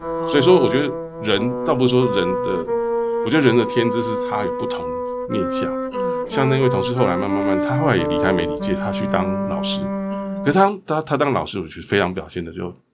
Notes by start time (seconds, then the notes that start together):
0.00 E3
1.34 B2
1.98 B3
2.66 A#3
3.30 B3
5.28 C4
5.91 B3
6.30 A3
6.59 B3
6.95 C4
7.26 D4
7.95 D3
8.58 G3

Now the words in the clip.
所以说，我觉得人倒不是说人的，我觉得人的天资是他有不同面相。嗯，像那位同事后来慢慢慢，他后来也离开媒体界，他去当老师。嗯，可是他他他当老师，我觉得非常表现的就